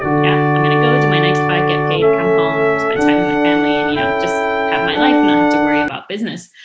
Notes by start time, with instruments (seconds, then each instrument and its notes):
0.00 tuba D3, trombone F#4, horn A4, trumpet D5
1.97 tuba A3, trombone C#4, trumpet E5
2.95 trombone D4, tuba D4, trumpet F#5
3.93 tuba C#4, trombone E4, trumpet G5
4.94 trombone D4, tuba D4, trumpet F#5